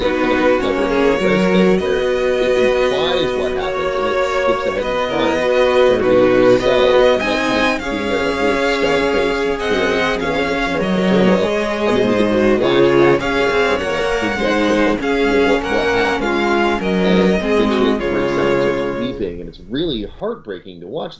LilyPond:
<<
  \new Staff \with { instrumentName = "violin" } { \time 4/4 \tempo 4 = 100 b'4 cis''2 dis''4~ | dis''2 cis''2 | dis''2 b'4 dis''4 | gis''4 f''2. |
fis''4 f''4 dis''2~ | dis''4 cis''4 f''4 fis''4~ | fis''4 f''4 fis''4 f''4 | dis''2 cis''2 | }
  \new Staff \with { instrumentName = "violin" } { \time 4/4 fis'4. gis'8 ais'4 b'4~ | b'2 cis''2 | b'8 ais'8 b'4 fis'4 b'4 | dis''4 cis''2. |
dis''4 cis''2. | c''4 gis'4 cis''2 | c''4 gis'4 ais'4 f'4 | ais'4 gis'8 fis'8 f'2 | }
  \new Staff \with { instrumentName = "viola" } { \time 4/4 dis'4 cis'4 fis'2~ | fis'1~ | fis'8 e'8 fis'4 dis'4 fis'4 | dis'4 gis'2.~ |
gis'2 ais'4 gis'4~ | gis'8 fis'8 f'4 gis'4 ais'4 | dis'4 cis'2.~ | cis'4 c'4 gis2 | }
  \new Staff \with { instrumentName = "cello" } { \time 4/4 b4 ais4 fis4 b4~ | b2 ais2 | b2 b,4 b4 | c'4 cis'2. |
c'4 cis'4 fis4 gis4 | gis,4 cis4 cis'8 c'8 ais4 | gis4 cis'4 ais4 gis4 | fis4 gis4 cis2 | }
>>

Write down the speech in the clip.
a kind of a clever in media res thing where it implies what happens and then it skips ahead in time to her being in her cell and like kind of just being there like really stone faced and clearly dealing with some emotional turmoil and then we get the flashbacks that give us little like vignettes of like well, what what happened. And then she like breaks down and starts weeping and it's really heartbreaking to watch